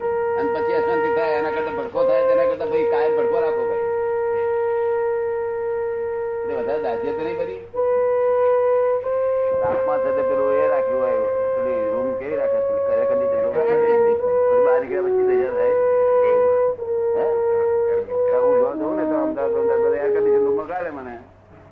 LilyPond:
\new Staff \with { instrumentName = "horn" } { \time 4/4 \tempo 4 = 93 ais'2. c''4 | ais'1~ | ais'1 | b'2 c''2~ |
c''2. cis''4~ | cis''4 ais'4 b'4 fis'4 | b'2 ais'2 | b'4 dis'4 ais'4 gis'4 | }